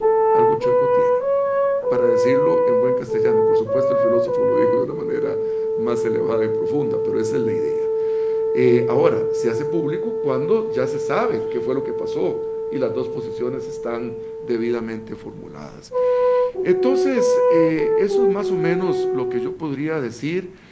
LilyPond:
\new Staff \with { instrumentName = "horn" } { \time 4/4 \tempo 4 = 98 a'4 b'4 cis''4 b'4~ | b'4 a'4 cis''4 b'4 | a'1~ | a'1~ |
a'1~ | a'1~ | a'2 b'4 fis'4 | b'4 a'8 g'8 fis'2 | }